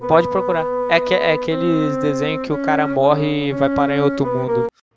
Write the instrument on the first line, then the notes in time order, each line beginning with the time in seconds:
bassoon
0.00 B3
1.49 C4
2.48 C#4
2.99 C#3
3.48 C#4
4.22 B3
4.46 A#3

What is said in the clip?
Pode procurar. É, que, é aqueles desenhos que o cara morre e vai parar em outro mundo.